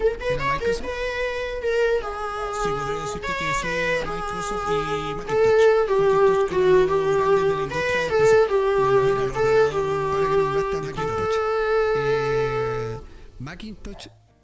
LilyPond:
\new Staff \with { instrumentName = "viola" } { \time 4/4 \tempo 4 = 148 ais'8 b'8 cis''8 ais'8 b'2 | ais'4 gis'2. | cis''4 b'4 gis'2~ | gis'4 a'4. g'4. |
fis'4 g'2 b'4 | a'4 g'2 a'4 | g'2. a'4~ | a'1 | }